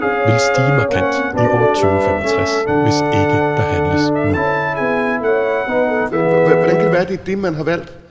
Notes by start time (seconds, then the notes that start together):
0.00 C#4 G#4 C#5 F5
0.88 A#3 C#4 F#5
1.32 B3 D4 F#4 D5
1.55 A3
1.76 G3 B4 E5
2.21 A3 C#4 A4
2.65 D3 D4 F#5
3.90 D4
4.14 E5
4.33 C#4 E4 A5
4.73 B3 G#4 G#5
5.20 A3 C#5 F#5
5.66 B3 D#4 B4
5.87 A4
6.10 E3 B3 G#4 E5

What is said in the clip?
vil stige markant i år 2065, hvis ikke der handles nu. Hvordan kan det være, at det er det, man har valgt